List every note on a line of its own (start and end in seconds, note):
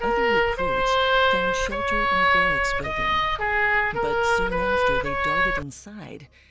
0.00 0.56 A#4
0.57 1.69 C5
1.70 2.82 C#5
2.82 3.38 D#5
3.39 3.94 G#4
3.94 4.50 A#4
4.50 5.04 B4
5.04 5.60 C#5